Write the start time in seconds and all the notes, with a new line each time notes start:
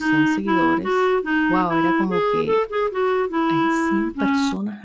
0.00 D#4
0.44 E4
0.81 F#4
1.22 D#4
1.67 E4
2.08 G#4
2.45 A4
2.69 G#4
2.91 F#4
3.29 E4
4.14 C#4